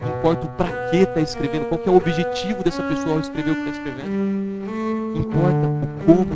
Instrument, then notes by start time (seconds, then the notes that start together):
double bass
0.01 B2
0.69 B3
1.33 A#3
2.02 B3
2.68 C#4
3.33 D4
4.01 G3
4.66 A3
5.32 D3
6.00 G3